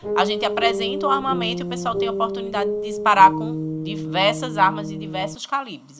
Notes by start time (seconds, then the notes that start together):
0.03 G#3
0.59 G3
1.28 F3
1.93 G3
2.53 G#3
3.15 D#3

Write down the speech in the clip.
A gente apresenta o armamento e o pessoal tem a oportunidade de disparar com diversas armas de diversos calibres.